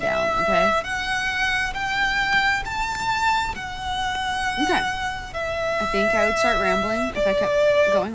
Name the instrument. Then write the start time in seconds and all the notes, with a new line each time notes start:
violin
0.00 E5
0.83 F#5
1.73 G5
2.65 A5
3.55 F#5
5.33 E5
7.14 D5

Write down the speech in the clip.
down? Okay. I think I would start rambling if I kept going